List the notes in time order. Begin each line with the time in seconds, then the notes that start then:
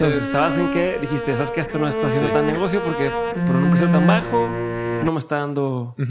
0.02 C#4
0.85 A#3
1.70 A3
2.56 A#3
3.35 F3
4.21 A#2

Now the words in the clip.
Entonces, estabas en que dijiste, sabes que esto no está haciendo Sí. tan negocio porque por un precio tan bajo no me está dando.